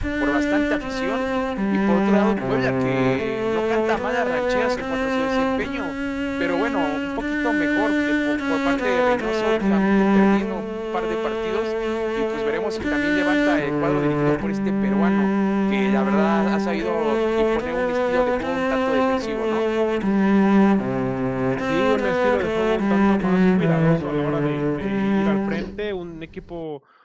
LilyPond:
\new Staff \with { instrumentName = "cello" } { \time 4/4 \tempo 4 = 75 d'4 c'4 g4 c4 | a4 b4 c'4 cis'4~ | cis'4 d'4. cis'8 b8 a8 | g4 a2. |
d'4 d4 g2~ | g4 a4 b4 c'4 | a4 g4 c4 c'8 b8 | a8 g8 fis8 e8 d4 g4 | }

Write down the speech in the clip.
por bastante afición. Y por otro lado, el Puebla, que no canta malas rancheras en cuanto a su desempeño, pero bueno, un poquito mejor de, por, parte de Reynoso, últimamente perdiendo un par de partidos, y pues veremos si también levanta el cuadro dirigido por este peruano, que la verdad ha sabido imponer un estilo de juego un tanto defensivo, ¿no? Sí, un estilo de juego un tanto más cuidadoso a la hora de, de ir al frente, un equipo